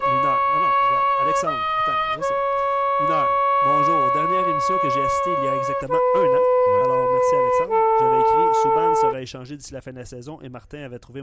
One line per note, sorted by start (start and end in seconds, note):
0.00 1.45 C#5
1.45 2.18 D#5
2.18 5.84 C#5
5.88 7.67 B4
7.67 9.13 A4